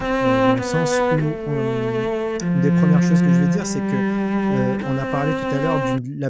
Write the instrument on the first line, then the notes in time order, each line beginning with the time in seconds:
cello
0.00 C4
0.58 B3
1.20 A3
2.40 F3
3.59 G3
4.82 C4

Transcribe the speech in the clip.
dans le sens où une des premières choses que je vais dire, c'est que euh, on a parlé tout à l'heure d'une